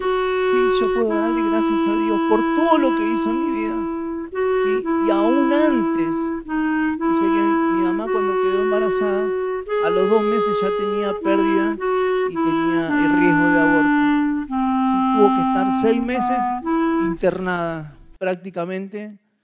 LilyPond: \new Staff \with { instrumentName = "clarinet" } { \time 4/4 \tempo 4 = 112 fis'2 e'2~ | e'1 | fis'4 e'2. | dis'4 e'2 fis'4~ |
fis'2 gis'2~ | gis'4 e'4 fis'4 e'4 | d'2. c'4~ | c'2 b4 e'4 | }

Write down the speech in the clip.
Sí, yo puedo darle gracias a Dios por todo lo que hizo en mi vida. Sí, y aún antes, dice que mi mamá cuando quedó embarazada, a los dos meses ya tenía pérdida y tenía riesgo de aborto. Sí, tuvo que estar seis meses internada, prácticamente